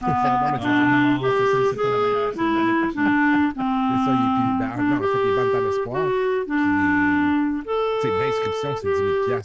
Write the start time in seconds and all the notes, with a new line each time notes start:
0.01 B3
0.61 D4
1.20 G4
1.74 G#4
2.35 E4
2.93 D4
3.55 C4
4.74 D4
4.99 G4
5.91 F#4
6.46 D4
7.64 A4
8.82 G4